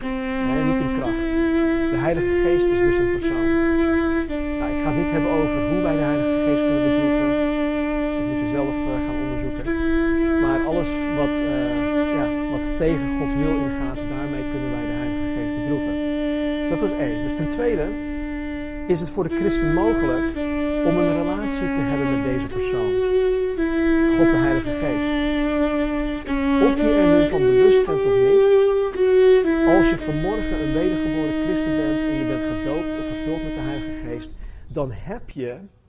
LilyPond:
\new Staff \with { instrumentName = "viola" } { \time 4/4 \tempo 4 = 56 c'4 e'4 f'4 e'4 | d'1~ | d'4 e'4 d'2 | cis'4 d'2.~ |
d'2 e'4 d'4 | cis'4 fis'4 e'4 d'4~ | d'8 cis'8 d'8 fis'8 g'4 fis'8 e'8 | dis'1 | }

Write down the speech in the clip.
niet een kracht. De Heilige Geest is dus een persoon. Nou, ik ga het niet hebben over hoe wij de Heilige Geest kunnen bedroeven. Dat moet je zelf uh, gaan onderzoeken. Maar alles wat, uh, ja, wat tegen Gods wil ingaat, daarmee kunnen wij de Heilige Geest bedroeven. Dat is één. Dus ten tweede is het voor de christen mogelijk om een relatie te hebben met deze persoon. God de Heilige Geest. Of je er nu van bewust bent of niet, als je vanmorgen een wedergeboren christen bent en je bent gedoopt of vervuld met de Heilige Geest, dan heb je